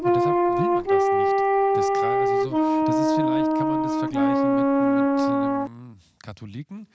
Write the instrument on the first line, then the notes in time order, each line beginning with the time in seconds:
saxophone
0.00 F4
0.84 G4
2.48 D#4
4.09 C#4